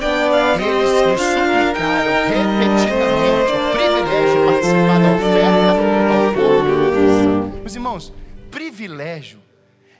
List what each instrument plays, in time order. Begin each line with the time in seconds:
0.00 cello B3, horn D4, violin D5 G5
0.32 violin F5
0.58 cello C4, horn G4, violin C5 D#5
1.16 cello D4, horn F4, violin F5
1.46 violin A#4
1.74 cello D#4, horn D#4, violin G5
2.33 cello G3, violin D#5
2.59 horn D4
2.88 cello A3, horn C4, violin C5
3.46 cello A#3, horn D4, violin D5
3.75 horn F4, violin A#4
4.04 cello D#3, horn G4, violin C5
4.61 cello F3, horn F4, violin A4
4.91 horn E4
5.18 cello F#3, horn D4, violin D5
5.75 cello G3, violin A#4
6.07 violin G4
6.34 cello D3, horn C4, violin F#4 A4
6.66 horn A#3, violin G4
6.92 cello G2, violin D4